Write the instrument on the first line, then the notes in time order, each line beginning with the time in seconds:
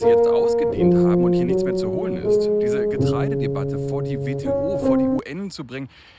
tuba
0.01 A#3
0.78 F3
1.47 F#3
2.23 G#3
2.98 C#3
4.44 C#4
4.82 C4